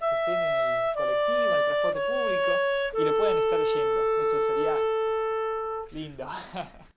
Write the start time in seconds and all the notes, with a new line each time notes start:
0.00 E5
0.95 D5
1.93 C#5
2.92 A4